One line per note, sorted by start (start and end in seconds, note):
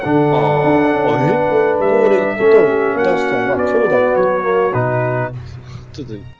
0.00 0.63 D3
0.00 2.38 D4
0.00 1.19 A4
0.00 1.76 F#5
0.63 0.92 D4
0.92 1.18 C#4
1.18 1.47 B3
1.18 2.36 B4
1.50 1.79 A3
1.79 2.38 G3
1.79 2.97 E5
2.36 2.93 A3
2.36 3.85 C#4
2.36 2.66 A4
2.67 2.97 G4
2.93 3.52 A#3
2.93 5.33 F#4
2.93 3.56 F#5
3.56 4.15 B3
3.56 4.15 D5
3.88 4.42 B3
4.15 4.73 F#3
4.15 4.73 C#5
4.42 4.71 A#3
4.73 5.32 B2
4.73 5.32 D#4
4.73 5.32 B4